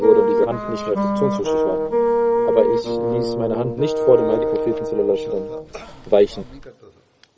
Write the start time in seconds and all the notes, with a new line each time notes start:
0.00 A#3
0.49 G#3
0.93 G3
1.43 D#3
1.89 A#3
2.83 A#2
3.76 D#3